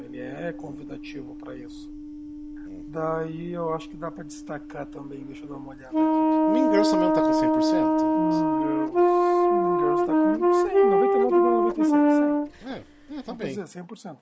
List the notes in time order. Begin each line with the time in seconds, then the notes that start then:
0.00 D4
5.89 D#4
8.90 F4
10.07 D#4
10.37 F4
10.69 G4
11.27 F4
11.76 D#4
11.88 D4